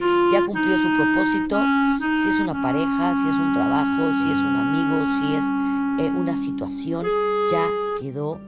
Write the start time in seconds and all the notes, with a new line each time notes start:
0.00 F4
0.53 D#4
1.49 C#4
1.99 D#4
2.49 C#4
7.00 G#4